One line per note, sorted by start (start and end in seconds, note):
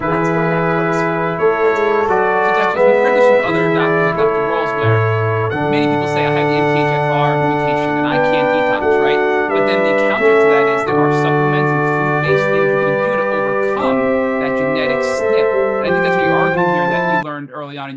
0.00 1.37 E3
0.00 2.06 E4
0.00 1.40 G#4
0.00 1.38 B4
1.38 1.73 A3
1.38 2.74 A4
1.38 2.07 C#5
1.73 2.07 G#3
2.07 2.74 F#3
2.07 2.74 F#4
2.07 2.75 D5
2.74 3.43 G#3
2.74 3.43 B3
2.74 3.43 B4
2.74 3.79 E5
3.44 4.14 E3
3.44 5.51 E4
3.44 4.13 G#4
3.79 4.13 D5
4.14 4.82 A3
4.14 8.12 A4
4.14 5.50 C#5
4.82 5.51 A2
5.50 7.40 D3
5.50 10.17 D4
5.50 8.08 F#5
7.40 8.09 D4
8.10 8.79 B3
8.10 8.79 B4
8.10 8.79 G5
8.79 9.48 A3
8.79 9.48 F#4
8.79 9.49 F#5
9.48 10.17 G3
9.48 10.17 B4
9.48 10.86 E5
10.18 10.87 A3
10.18 10.85 C#4
10.18 12.24 A4
10.85 12.25 D3
10.85 12.23 F#4
10.85 13.79 D5
12.24 13.80 G3
12.24 15.18 G4
12.24 13.79 B4
13.79 14.82 C4
13.79 17.23 C5
13.79 15.87 E5
14.82 15.17 B3
15.18 15.52 A3
15.18 15.86 A4
15.52 15.85 G3
15.85 16.19 F3
15.85 16.54 G4
15.85 16.56 G5
16.20 16.55 E3
16.54 17.23 F3
16.54 16.89 F4
16.54 17.23 A5
16.90 17.23 E4